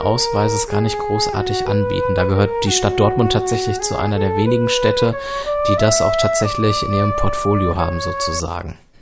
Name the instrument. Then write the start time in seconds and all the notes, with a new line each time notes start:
flute
0.00 A#4
0.68 G#4
1.33 F#4
1.65 B4
2.33 A#4
2.66 F#4
3.79 G#4
4.14 A4
4.44 B4
5.11 C#5
5.45 D5
5.77 E5
6.43 D5
7.77 C#5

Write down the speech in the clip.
Ausweises gar nicht großartig anbieten. Da gehört die Stadt Dortmund tatsächlich zu einer der wenigen Städte, die das auch tatsächlich in ihrem Portfolio haben, sozusagen.